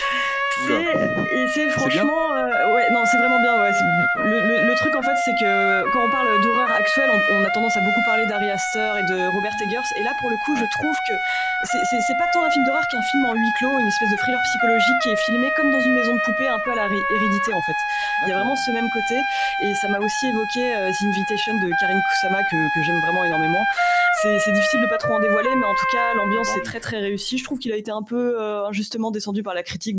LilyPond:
\new Staff \with { instrumentName = "trumpet" } { \time 4/4 \tempo 4 = 72 cis''4 dis''2 f''4~ | f''4 dis''4 f''4 cis''4 | dis''4 f''4 fis''4 gis''4~ | gis''4 fis''4 f''4. fis''8 |
gis''4 fis''8 f''8 dis''2 | cis''4 gis''4 g''2 | gis''2 g''4 gis''4 | g''8 f''8 dis''4 d''8 c''4. | }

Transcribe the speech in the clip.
et c'est franchement euh, ouais non c'est vraiment bien ouais le, le- le truc en fait c'est que quand on parle d'horreur actuelle on, on a tendance à beaucoup parler d'Ari Aster et de Robert Eggers. Et là pour le coup je trouve que c'est- pas tant un film d'horreur qu'un film en huis clos une espèce de thriller psychologique qui est filmé comme dans une maison de poupée un peu à la ré- hérédité en fait. Il y a vraiment ce même côté. Et ça m'a aussi évoqué euh, The Invitation de Karine Kusama que, que j'aime vraiment énormément. C'est c'est difficile de pas trop en dévoiler, mais en tout cas l'ambiance est très très réussie. Je trouve qu'il a été un peu euh, injustement descendu par la critique.